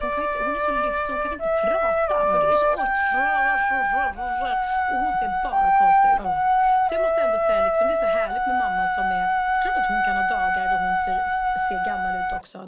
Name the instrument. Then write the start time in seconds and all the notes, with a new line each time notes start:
flute
0.00 D5
1.38 E5
2.07 D5
2.76 G5
4.15 F#5
5.50 G5
6.22 F#5
6.88 E5
8.27 F#5